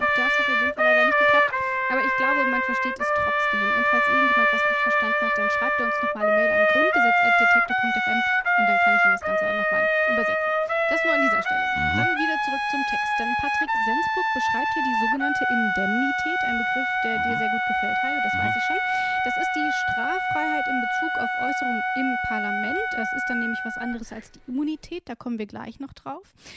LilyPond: \new Staff \with { instrumentName = "trumpet" } { \time 4/4 \tempo 4 = 80 d''4 dis''8 d''8 c''2 | d''1~ | d''16 dis''4 f''4 fis''4 f''8.~ | f''16 dis''2 e''4 fis''8.~ |
fis''16 gis''2 a''4.~ a''16~ | a''16 fis''2.~ fis''8.~ | fis''1~ | fis''1 | }